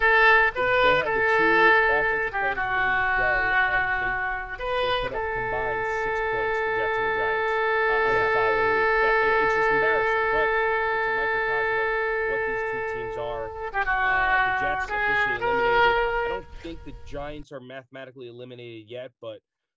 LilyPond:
\new Staff \with { instrumentName = "oboe" } { \time 4/4 \tempo 4 = 117 a'4 b'4 a'2~ | a'8 g'8 fis'2.~ | fis'4 b'4 a'2~ | a'1~ |
a'1~ | a'1~ | a'2~ a'8. g'16 fis'4~ | fis'4 gis'4 ais'2 | }